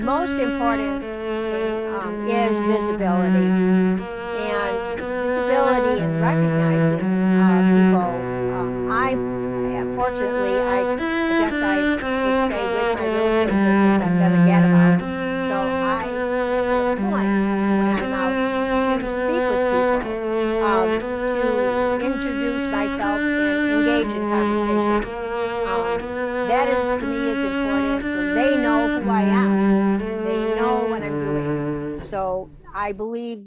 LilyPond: \new Staff \with { instrumentName = "cello" } { \time 4/4 \tempo 4 = 60 cis'4 a4 gis4 fis4 | ais4 b4 e4 fis4 | b,2 b4 e'8 d'8 | c'8 ais8 a8 g8 f4 c'4 |
b4 g4 c'4 b4 | a4 b4 cis'4 d'4 | gis4 ais4 b4 cis'4 | d'4 g4 a4 d4 | }